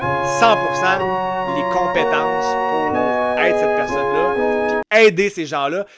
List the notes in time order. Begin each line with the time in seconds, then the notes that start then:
0.00 C#3 F4 C#5 G#5
0.98 F#3 F#4 A#5
1.46 F4
1.93 A#3 F#4
2.90 B3 D#5 G#5
3.38 G#4
3.87 C#4 F4 G#4
4.35 B3 D#4